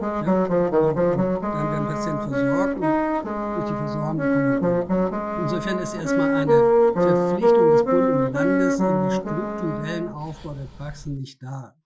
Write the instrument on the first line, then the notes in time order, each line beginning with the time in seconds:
bassoon
0.00 G#3
0.25 F#3
0.48 F3
0.70 D#3
0.95 F3
1.16 F#3
1.41 G#3
2.29 C#4
2.80 D#4
3.23 G#3
4.16 C#4
4.60 F3
4.88 F#3
5.10 G#3
6.03 C#4
6.46 A#3
6.94 F3
7.40 A#3
7.84 C4
8.33 C#4
8.77 F#3
9.23 G#3